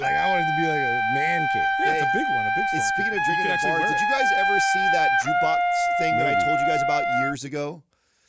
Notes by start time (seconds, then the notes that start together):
0.00 G5
3.14 G#5
4.18 G5
5.24 F5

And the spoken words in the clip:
Like, I wanted to be like a man cave. yeah, it's a big one, a big stormtrooper. It's speaking of drinking could at bars, did you guys ever see that jukebox thing that I told you guys about years ago?